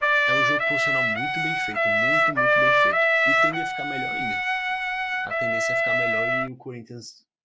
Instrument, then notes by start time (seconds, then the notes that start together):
trumpet
0.01 D5
0.59 E5
1.15 F#5
1.74 E5
2.36 D5
2.92 E5
3.53 F#5
5.29 E5